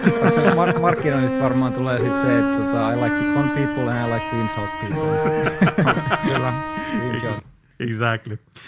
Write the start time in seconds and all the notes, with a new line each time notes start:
0.00 A#3
1.01 C4
2.01 C#4
2.94 D4
3.94 D#4
4.91 D#3
5.94 D#4